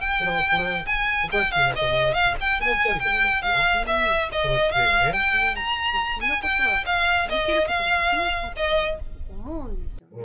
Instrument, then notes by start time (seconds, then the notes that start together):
violin
0.00 G5
0.86 G#5
1.31 G5
1.51 F5
1.75 D#5
2.14 F5
2.40 G5
2.61 G#5
2.99 G5
3.42 F5
3.86 E5
4.32 D#5
4.71 F5
5.12 G5
5.55 A#5
6.21 G#5
6.41 G5
6.85 F5
7.29 D#5
7.67 F5
8.56 D#5